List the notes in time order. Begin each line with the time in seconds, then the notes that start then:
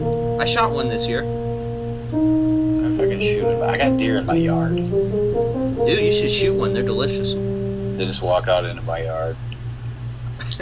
0.00 A#3
2.12 D#4
2.97 G3
3.18 G#3
3.40 A#3
3.81 C4
4.29 E3
4.69 F3
4.91 G3
5.10 G#3
5.34 A#3
5.53 C4
5.76 A#3
5.95 G#3
6.37 G3